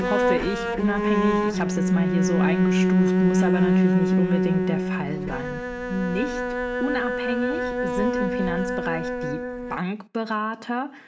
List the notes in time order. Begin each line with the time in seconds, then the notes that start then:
0.00 B3
0.42 A#3
0.77 G#3
1.52 F#3
5.30 B3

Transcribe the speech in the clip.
hoffe ich, unabhängig. Ich habe es jetzt mal hier so eingestuft, muss aber natürlich nicht unbedingt der Fall sein. Nicht unabhängig sind im Finanzbereich die Bankberater